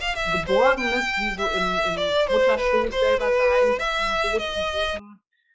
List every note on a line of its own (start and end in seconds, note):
0.00 0.15 F5
0.15 0.45 E5
0.46 0.76 C5
0.76 1.37 G5
1.37 1.96 E5
1.96 2.27 D5
2.27 2.57 C5
2.57 2.87 B4
2.91 3.19 C5
3.19 3.78 B4
3.78 4.38 E5
4.38 4.99 D#5